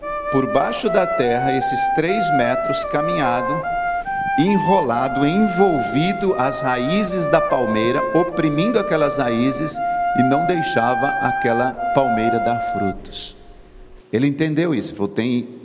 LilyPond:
\new Staff \with { instrumentName = "flute" } { \time 4/4 \tempo 4 = 148 d''2 e''4 fis''4 | g''4 f''4 e''4 d''4 | c''4 f''4 g''4 a''4 | f''2.~ f''8 dis''8~ |
dis''4. d''4 c''4.~ | c''8 d''2.~ d''8 | f''2 g''2~ | g''4 f''2. | }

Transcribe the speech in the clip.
por baixo da terra esses três metros caminhado, enrolado, envolvido as raízes da palmeira, oprimindo aquelas raízes e não deixava aquela palmeira dar frutos. Ele entendeu isso, falou: tem,